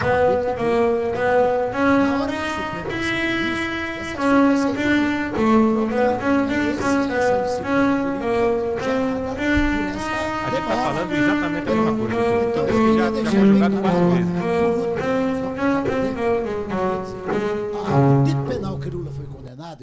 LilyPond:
\new Staff \with { instrumentName = "double bass" } { \time 4/4 \tempo 4 = 104 b4 ais4 b4 cis'4 | dis'4 e'2~ e'16 cis'8.~ | cis'16 d'4 a4 b8 cis'8 d'8 cis'16~ | cis'16 b4 cis'4 ais4 c'8.~ |
c'16 d'4 dis'2 d'8.~ | d'16 a8. ais4 a4 g4 | f4 ais4 c'4 cis'8 c'8 | ais8 gis8 fis4 gis4 cis4 | }